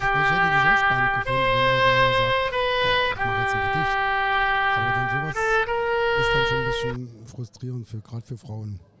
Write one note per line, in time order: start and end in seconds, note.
0.00 1.25 G4
1.25 2.51 C5
2.51 3.14 B4
3.16 5.34 G4
5.34 5.66 A4
5.66 6.93 A#4